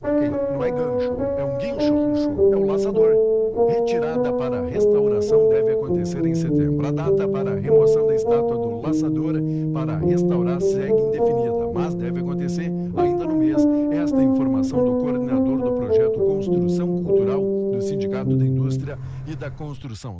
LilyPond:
\new Staff \with { instrumentName = "tuba" } { \time 4/4 \tempo 4 = 102 d'8 cis'8 b4 cis'4 d'4 | g4 a4 ais4 b4 | gis4 a4 f8 e8 d4 | g4 a4 ais4 dis4~ |
dis4 f4 g8 a8 ais4 | f2 f'8 dis'8 d'4 | c'4 b4 c'8 b8 a8 g8 | f4 g2 c4 | }